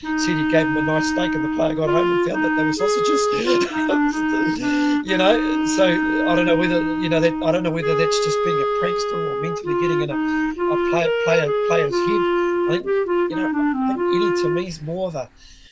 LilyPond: \new Staff \with { instrumentName = "clarinet" } { \time 4/4 \tempo 4 = 131 dis'1 | f'4 dis'4 gis'4. f'8 | dis'8 d'8 dis'4 d'4 dis'4~ | dis'1~ |
dis'4 gis'2.~ | gis'4 f'4 dis'4 f'4 | ais'4 gis'4 f'2 | g'8 f'8 dis'8 d'8 c'8 f'4. | }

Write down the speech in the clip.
said he gave him a nice steak, and the player got home and found that they were sausages. you know, so I don't know whether you know that I don't know whether that's just being a prankster or mentally getting in a, a player player player's head. I think you know, I think Eddie to me is more of a